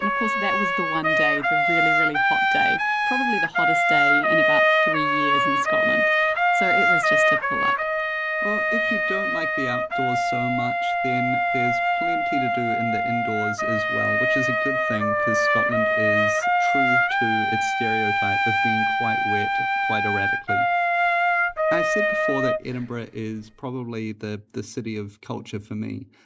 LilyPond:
\new Staff \with { instrumentName = "trumpet" } { \time 4/4 \tempo 4 = 85 cis''4. dis''8 f''4 g''4 | gis''4 f''4 dis''4 cis''4 | dis''4 f''4 dis''8 cis''8 dis''4~ | dis''2 f''2~ |
f''2.~ f''16 dis''8.~ | dis''4~ dis''16 d''4 dis''4 f''8.~ | f''16 g''2.~ g''8.~ | g''4 f''4. dis''4. | }